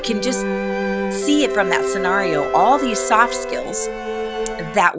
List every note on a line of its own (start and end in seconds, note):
0.00 1.22 G3
0.00 3.60 G4
0.00 1.21 B4
0.00 1.21 G5
1.21 2.42 C4
1.21 4.80 C5
1.21 3.61 E5
2.44 3.62 B3
3.61 4.80 A3
3.61 4.80 A4
3.61 4.80 F#5